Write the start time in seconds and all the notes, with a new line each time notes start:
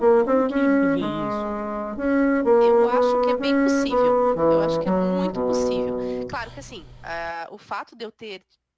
0.00 A#3
0.25 C4
0.49 C#4
1.01 G#3
1.96 C#4
2.44 A#3
2.89 B3
3.39 C#4
3.89 B3
4.35 E3
4.85 F#3
5.32 B2